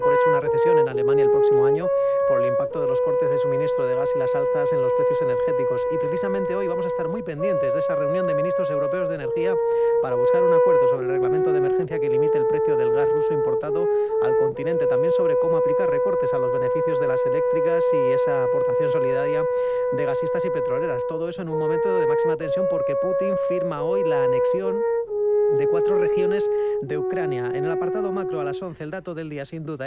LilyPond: \new Staff \with { instrumentName = "horn" } { \time 4/4 \tempo 4 = 67 b'8 ais'8 gis'4 cis''4 b'4~ | b'1~ | b'16 cis''2 ais'4 b'8.~ | b'16 fis'4 a'2 gis'8 a'16~ |
a'16 b'2.~ b'8.~ | b'1 | ais'4 cis''4. b'4 ais'8 | gis'2 fis'2 | }